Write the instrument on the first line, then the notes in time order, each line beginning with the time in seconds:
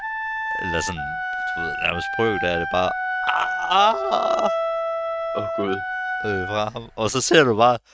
clarinet
0.00 A5
0.95 F#5
1.91 G5
2.84 F#5
3.78 E5
5.65 F#5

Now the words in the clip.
Eller sådan, du ved, nærmest prøv, der er det bare, ah, Åh, oh, gud. øh, fra ham. Og så ser du bare,